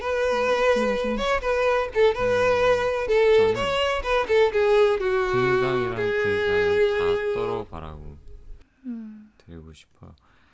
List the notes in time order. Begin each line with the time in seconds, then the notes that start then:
0.00 B4
1.17 C#5
1.41 B4
1.94 A4
2.14 B4
3.07 A4
3.54 C#5
4.03 B4
4.28 A4
4.52 G#4
5.00 F#4
5.95 G#4